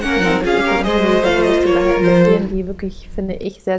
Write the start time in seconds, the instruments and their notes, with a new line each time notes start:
0.00 cello A#3, viola C#4, violin A#4 F#5
0.21 cello C4, viola D#4
0.42 cello C#4, viola F4, violin G#4 F5
0.60 viola G4, violin A#4
0.83 cello G#3, viola G#4, violin C5 D#5
1.03 viola F#4
1.22 cello A3, viola F4, violin F5
1.42 violin D#5
1.64 cello A#3, violin C#5
1.86 violin A#4
2.00 cello F3, violin C5
2.23 violin A4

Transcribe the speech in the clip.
Ja. Und das ist dem Unternehmen sehr bewusst und daher investieren die wirklich, finde ich, sehr,